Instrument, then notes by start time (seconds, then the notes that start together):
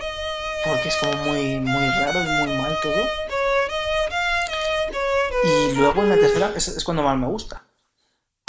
violin
0.00 D#5
1.66 F5
2.06 F#5
2.26 F5
2.46 D#5
3.29 C#5
3.69 D#5
4.10 F5
4.48 D#5
4.93 C#5
5.31 B4
5.74 A#4
5.96 G#4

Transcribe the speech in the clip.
Porque es como muy, muy raro y muy mal todo. Y luego en la tercera es, es cuando más me gusta.